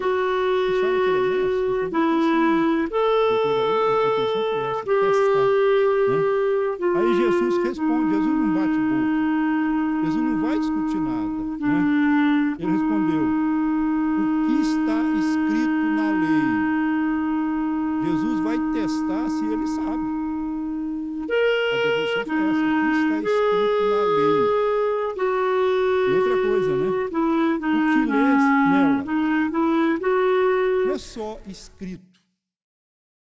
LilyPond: \new Staff \with { instrumentName = "clarinet" } { \time 4/4 \tempo 4 = 62 fis'2 e'4 a'4~ | a'4 g'2 f'4 | dis'1 | d'4 dis'2.~ |
dis'1~ | dis'2 ais'4 dis'4 | gis'2 fis'2 | e'8 dis'8 cis'4 dis'8 e'8 fis'4 | }